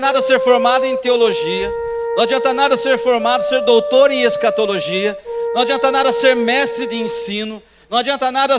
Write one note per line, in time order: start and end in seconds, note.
0.00 1.04 C5
1.04 3.14 A#4
3.16 5.25 D5
5.25 7.35 A#4